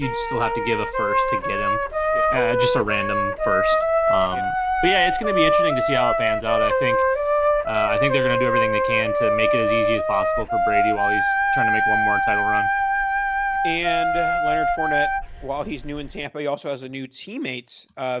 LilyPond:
\new Staff \with { instrumentName = "flute" } { \time 4/4 \tempo 4 = 126 ais'2 c''4 cis''4 | dis''4 b'4 cis''4 dis''4 | e''4 fis''2 d''4 | e''4. d''8 c''4 d''4 |
e''8 d''8 c''2 d''4~ | d''4 dis''4 f''4 g''4~ | g''1~ | g''4 f''2 g''4 | }